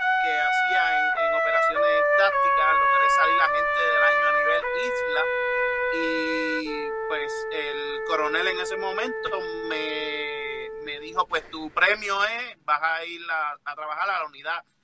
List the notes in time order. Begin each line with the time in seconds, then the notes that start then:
0.00 F#5
1.15 E5
1.75 D5
2.31 C#5
3.46 D5
4.63 B4
6.65 A4